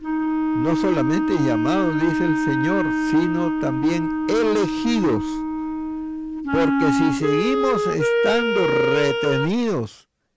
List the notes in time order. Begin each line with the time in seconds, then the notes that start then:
0.00 D#4
6.44 C#4
7.20 G#4
7.97 A#4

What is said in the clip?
no solamente llamados, dice el Señor, sino también elegidos porque si seguimos estando retenidos